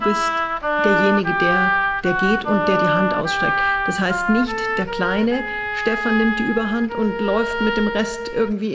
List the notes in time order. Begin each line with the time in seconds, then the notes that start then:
0.00 E4
0.61 D4
1.24 G4
2.03 F#4
2.44 D4
3.23 G4
4.06 F4
4.46 A4
4.85 A#4
5.30 G#4
6.88 A#4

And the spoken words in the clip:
bist derjenige, der, der geht und der die Hand ausstreckt. Das heißt nicht, der kleine Stefan nimmt die Überhand und läuft mit dem Rest irgendwie